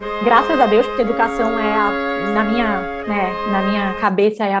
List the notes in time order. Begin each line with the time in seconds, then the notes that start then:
0.00 G#3 G#4 C5 D#5
1.01 C#4 C#5 F5
3.03 G#3 C5 D#5